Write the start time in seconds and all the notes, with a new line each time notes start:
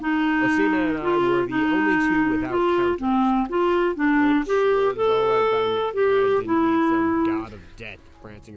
0.00 D#4
1.01 F4
1.48 D#4
2.49 F4
2.98 C4
3.49 F4
3.95 D4
4.45 G4
4.95 A4
5.93 G4
6.44 E4